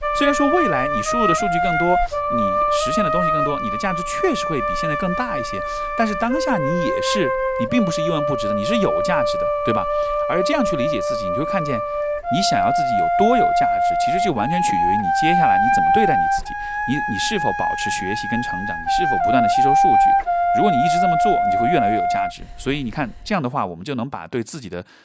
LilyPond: \new Staff \with { instrumentName = "flute" } { \time 4/4 \tempo 4 = 86 d''4. dis''8 f''4 d''4 | dis''4 d''2.~ | d''4 c''2 d''4~ | d''1~ |
d''4. f''2~ f''8~ | f''8 gis''4 g''2 gis''8~ | gis''2. g''8 f''8 | g''4 f''2. | }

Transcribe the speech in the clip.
虽然说未来你输入的数据更多，你实现的东西更多，你的价值确实会比现在更大一些，但是当下你也是，你并不是一文不值的，你是有价值的，对吧？而这样去理解自己，你就会看见。你想要自己有多有价值，其实就完全取决于你接下来你怎么对待你自己。你你是否保持学习跟成长？你是否不断的吸收数据？如果你一直这么做，你就会越来越有价值。所以你看，这样的话，我们就能把对自己的